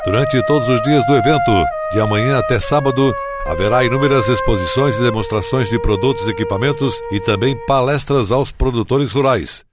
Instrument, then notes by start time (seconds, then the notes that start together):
flute
0.00 D#5
0.85 F5
1.70 D#5
2.60 C#5
3.44 C5
5.17 A#4